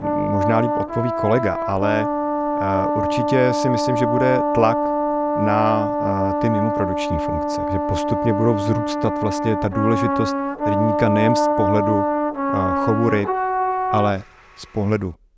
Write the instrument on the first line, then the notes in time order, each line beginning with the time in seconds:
trombone
0.00 D4
0.87 E4
1.76 D4
9.71 C#4
10.58 D4
12.33 C#4
13.26 F#4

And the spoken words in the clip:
možná líp odpoví kolega, ale určitě si myslím, že bude tlak na ty mimoprodukční funkce, že postupně budou vzrůstat vlastně ta důležitost rybníka nejen z pohledu chovu ryb, ale z pohledu